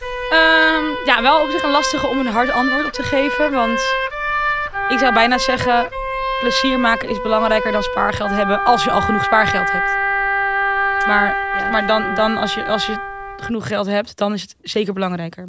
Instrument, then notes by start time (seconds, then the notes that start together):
oboe
0.01 B4
1.18 C5
2.32 D5
2.94 B4
3.51 C5
4.10 D5
4.73 G4
5.30 C5
5.58 B4
5.91 C5
7.05 B4
8.22 G4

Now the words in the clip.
Ehm, ja, wel op zich een lastige om een hard antwoord op te geven. Want ik zou bijna zeggen, plezier maken is belangrijker dan spaargeld hebben als je al genoeg spaargeld hebt. Maar, Ja, maar dan, dan als, je, als je genoeg geld hebt, dan is het zeker belangrijker.